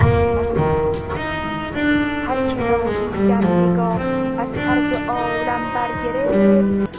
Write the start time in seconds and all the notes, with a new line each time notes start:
0.00 A#3
0.56 D#3
1.16 D#4
1.74 D4
2.29 C4
2.59 A#3
2.85 G#3
3.14 G3
3.43 F3
3.97 C4
4.56 D4
5.12 D#4
6.30 G3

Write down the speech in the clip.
مسیح. هر که را دیدم نگاه از هر دو عالم برگرفت